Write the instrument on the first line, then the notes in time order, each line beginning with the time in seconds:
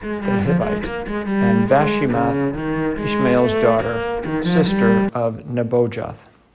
cello
0.02 G#3
0.23 G3
0.46 F3
0.61 G#3
0.85 A#3
1.07 G#3
1.26 G3
1.67 G#3
2.12 C#3
2.54 D#3
2.96 G#3
3.37 A3
3.81 A#3
4.25 D#3
4.44 F3
4.67 G3